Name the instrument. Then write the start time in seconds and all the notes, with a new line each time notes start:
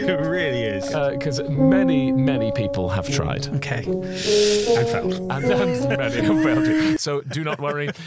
tuba
0.00 C#4
1.57 C4
2.33 C#4
3.08 C#3
3.85 F#3
4.24 G#3
4.66 A#3
5.02 F#3
5.43 B3
5.79 C#4
6.17 D#4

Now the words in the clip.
It really is. Uh, because many, many people have tried. Okay. And failed. and, and many have failed to. So do not worry.